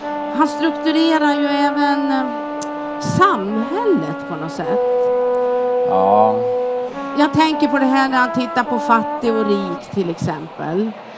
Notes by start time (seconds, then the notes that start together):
0.00 D4
3.47 C#4
4.61 B3
6.92 C#4
7.49 D4
8.08 E4
8.64 D4
9.24 C#4